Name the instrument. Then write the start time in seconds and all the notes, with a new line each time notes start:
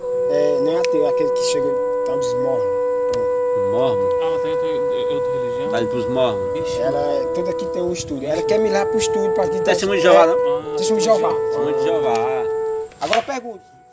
horn
0.00 B4
8.32 A4
9.86 B4
10.63 A4